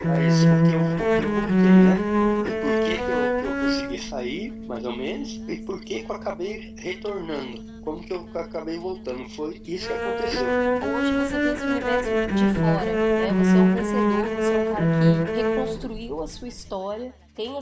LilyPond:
\new Staff \with { instrumentName = "cello" } { \time 4/4 \tempo 4 = 122 e2 a8 gis8 fis4 | gis4 a4 b4 cis'4 | a1~ | a1~ |
a1 | ais4 b4 cis'4 d'8 cis'8 | b8 a8 g8 e8 a4 fis4 | gis4 a4 e4 a4 | }